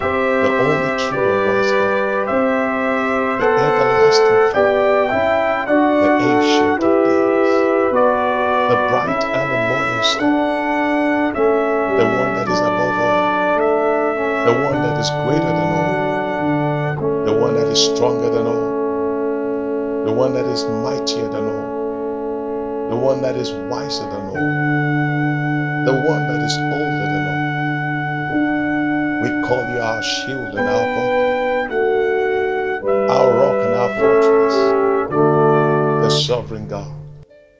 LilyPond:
<<
  \new Staff \with { instrumentName = "trumpet" } { \time 4/4 \tempo 4 = 53 e''4 d''4 e''4 fis''4 | g''4 fis''4 e''4 d''4 | e''4 fis''4 e''4 d''4 | e''4 fis''2 e''4~ |
e''1~ | e''4. fis''2~ fis''8~ | fis''2. g''4 | fis''4 e''2 d''4 | }
  \new Staff \with { instrumentName = "horn" } { \time 4/4 c''4 b'4 c''2 | d''8 e''8 d''8 a'8 b'2 | a'1~ | a'1~ |
a'1~ | a'1~ | a'2. b'4 | fis'4 b'4 a'8 g'8 fis'4 | }
  \new Staff \with { instrumentName = "trombone" } { \time 4/4 g'2. a'4 | g'8 e'8 fis'4 g'4 fis'4 | e'4 d'4 cis'4 d'4~ | d'8 cis'8 d'2 cis'4~ |
cis'1~ | cis'4. d'2~ d'8~ | d'1~ | d'2 cis'4 a4 | }
  \new Staff \with { instrumentName = "tuba" } { \time 4/4 c'4 g4 c'4 b8 a8 | b8 cis'8 d'4 e'4 b4 | cis'4 d'4 a8 g8 fis4 | a4 d8 e8 fis8 d8 a4~ |
a1~ | a4. d2~ d8~ | d4 d'4 cis'4 b4 | a4 g4 a4 d4 | }
>>